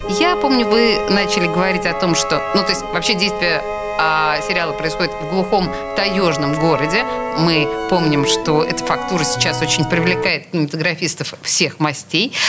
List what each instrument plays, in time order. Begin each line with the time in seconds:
0.00 tuba G#3, saxophone G#4, viola C5, violin D#5
1.85 tuba C#4, viola C#5, violin E5
2.78 tuba G#3, viola C5, violin D#5
5.63 tuba C#4, viola C#5, violin E5
6.54 saxophone A4
7.03 tuba B3
7.50 tuba A3, saxophone E4, violin F#5
7.96 tuba F#3, viola A4
8.23 violin A5
8.42 tuba B3, viola B4, violin F#5
8.90 saxophone C#4
9.34 tuba B2, saxophone D#4
9.88 viola A4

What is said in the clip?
Я помню, вы начали говорить о том, что... Ну, то есть вообще действие а, сериала происходит в глухом таежном городе. Мы помним, что эта фактура сейчас очень привлекает кинематографистов всех мастей.